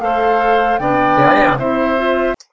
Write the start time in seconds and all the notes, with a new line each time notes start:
0.00 A3 A4 C5 F5
0.78 B3 D4 D5 G5
1.57 C4 E4 C5 E5
1.97 F4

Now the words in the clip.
Mm. Ja, ja.